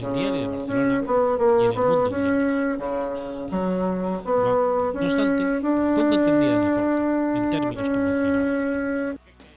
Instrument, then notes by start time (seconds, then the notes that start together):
bassoon
0.00 C#3
0.66 C#4
1.06 B3
1.38 A#3
1.74 B3
2.09 C#4
2.78 C#3
3.51 F#3
4.25 B3
4.93 C#4
5.62 D4
7.74 C#4